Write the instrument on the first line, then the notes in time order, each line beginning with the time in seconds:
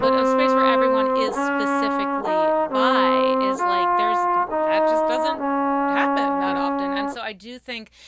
trombone
0.00 C4
1.34 C#4
2.26 D#4
2.69 C4
3.58 F4
4.50 D#4
5.37 C#4